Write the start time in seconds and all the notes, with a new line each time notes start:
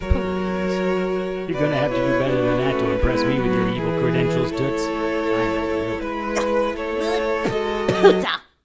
0.00 F#3 F#4 A#4 C#5
1.49 B2 B4 D5
1.89 E4 C#5
2.23 B3 D4 F#4 B4
2.61 A3 C#4
3.01 G#3 B3 E4
3.37 F#3 F#4
3.74 E3 E4 G#4
4.49 A3 A4 C#5
6.00 G#3 B4
6.74 A3 A4 C#5
7.49 G#3 F#4 D#5
7.90 F#3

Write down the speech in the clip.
Please. You're gonna have to do better than that to impress me with your evil credentials, Toots. I know Lilith. Lilith puta!